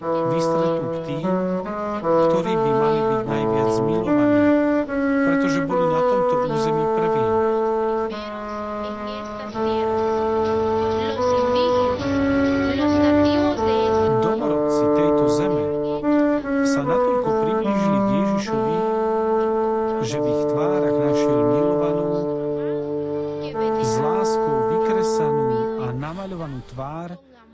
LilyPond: \new Staff \with { instrumentName = "bassoon" } { \time 4/4 \tempo 4 = 74 e4. fis8 gis8 e8 a4 | a,4 d'4 cis'4 b4 | a2 gis4.~ gis16 a16~ | a4.~ a16 b4 cis'4 d'16~ |
d'8. a4 d2 d'16~ | d'16 cis'8 b8 a8 g4 a4~ a16~ | a8. d2.~ d16~ | d4 a2. | }